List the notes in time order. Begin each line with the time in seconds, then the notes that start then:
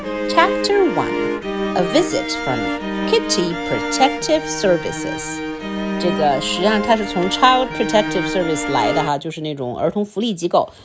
0.00 G#3 D#4 G#4 C5
0.69 A#3 D4 F4 A#4
1.07 G#3
1.41 G3 D#4 G4 D#5
1.77 D#3
2.09 A#3 A#4 F5
2.46 D4
2.79 G3 D#4 D#5
3.15 G#3
3.49 A#3 D4 F5
4.20 D#3 D#4 G5
5.59 G3 D#5
6.28 G#3 C5 F5
6.98 A#3 D4 A#4
7.69 D#3 D#4 G5
8.39 A#3 D4 F5
8.76 G#4